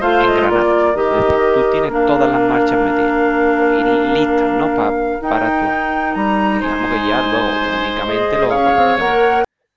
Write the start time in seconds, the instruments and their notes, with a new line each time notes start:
0.00 bassoon A3, clarinet F4, oboe C5, flute F5
0.25 flute D#5
0.47 bassoon A#3, oboe A#4, flute D5
0.94 bassoon D#3, clarinet G4, flute D#5
1.87 bassoon A#3, clarinet D4, flute F5
5.20 clarinet D#4, bassoon D#4, flute G5
6.14 bassoon G3, flute A#5
6.60 bassoon G#3, oboe C5, flute G#5
8.05 clarinet G#4, flute D#5
8.50 bassoon C#4, oboe C#5, flute F5
8.76 bassoon C4
8.98 bassoon A#3, clarinet A#4, flute F#5